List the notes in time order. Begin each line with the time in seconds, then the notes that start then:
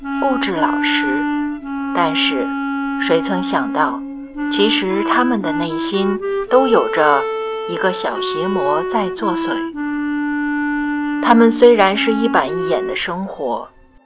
0.00 C#4
0.53 D4
1.60 C#4
4.34 D4
4.85 E4
5.40 D4
5.66 E4
5.91 F#4
6.19 G4
6.47 A4
8.11 F#4
9.17 E4
9.71 D4
11.90 C#4
12.43 F#4